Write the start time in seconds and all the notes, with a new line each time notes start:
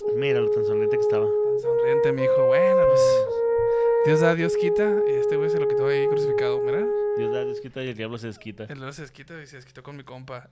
0.00 G#4
1.63 A#4
2.17 C5
3.26 A#4
4.38 G#4